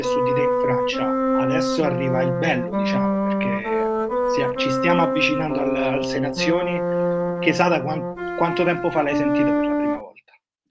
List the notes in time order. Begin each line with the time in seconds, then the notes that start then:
0.00 B3
0.91 C4
1.80 F3
2.70 G3
3.63 A3
4.08 B3
4.54 C4
5.47 C3
6.35 F3
8.15 F4
9.07 D4